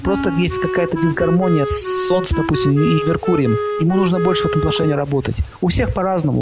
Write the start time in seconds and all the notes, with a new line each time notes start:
0.00 C#4
0.47 F#4
0.91 E4
1.15 F#4
1.38 G#4
1.81 F#4
2.29 E4
2.50 F#4
2.73 G#4
3.21 A4
3.42 G#4
3.86 F#4
4.11 G#4